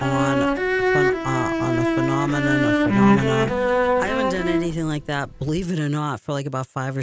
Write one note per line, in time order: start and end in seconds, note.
0.00 0.56 C#4
0.56 1.12 F#4
1.12 2.29 E4
2.31 2.89 D4
2.89 3.18 G3
3.20 3.48 A3
3.48 4.06 B3
4.06 4.35 C4
4.36 4.65 E4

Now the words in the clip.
on phen- uh, on a phenomenon or phenomena. I haven't done anything like that, believe it or not, for like about five or